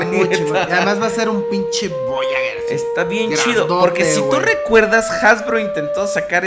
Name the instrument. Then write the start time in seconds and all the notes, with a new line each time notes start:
horn
0.00 A4
0.65 A#4
1.88 C5
2.51 A#4
3.81 C5
4.42 D5
4.73 E5
5.37 D5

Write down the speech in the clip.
muy. Y además va a ser un pinche Voyager. así. Está bien Grandote, chido. Porque si tú recuerdas, Hasbro intentó sacar